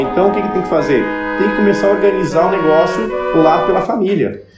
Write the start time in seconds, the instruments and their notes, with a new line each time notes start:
0.00 bassoon G#2, clarinet B3, oboe D#4, flute G#4
0.76 bassoon G#3, clarinet D#4, oboe G#4, flute B4
2.28 bassoon F#3, clarinet F#4, oboe A#4, flute C#5
3.08 bassoon B3, oboe B4, flute D5